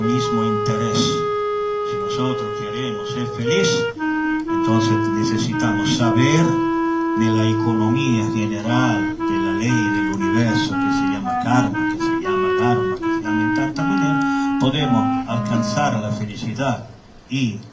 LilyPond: \new Staff \with { instrumentName = "clarinet" } { \time 4/4 \tempo 4 = 118 gis'1~ | gis'2~ gis'8. ais'4 dis'16~ | dis'8. e'2 dis'4 e'16~ | e'1~ |
e'4 dis'4 e'4 dis'4 | e'8 dis'8 cis'4 b8 cis'8 dis'8 e'8 | fis'4. e'8 dis'4 cis'4~ | cis'4 c'4 gis2 | }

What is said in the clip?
mismo interés. Si nosotros queremos ser felices, entonces necesitamos saber en la economía general de la ley del universo que se llama karma, que se llama dharma, que se llama en tanta manera, podemos alcanzar la felicidad y